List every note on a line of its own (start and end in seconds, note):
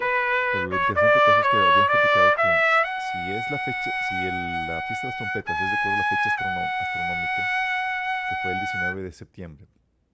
0.00 0.70 B4
0.71 0.94 C#5
0.95 1.42 D5
1.42 1.88 C#5
1.88 2.35 D5
2.37 2.84 E5
2.84 5.44 F#5
5.45 6.37 G#5
6.37 8.97 F#5